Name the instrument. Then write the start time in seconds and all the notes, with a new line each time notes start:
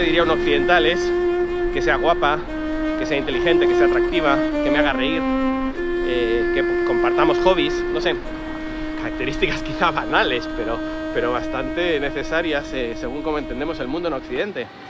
viola
0.00 F4
2.46 D#4
3.31 F4
4.12 D#4
4.52 D4
4.91 C4
5.76 F4
8.23 D#4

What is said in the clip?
diría un occidental es que sea guapa, que sea inteligente, que sea atractiva, que me haga reír, eh, que compartamos hobbies, no sé, características quizá banales, pero pero bastante necesarias eh, según como entendemos el mundo en Occidente.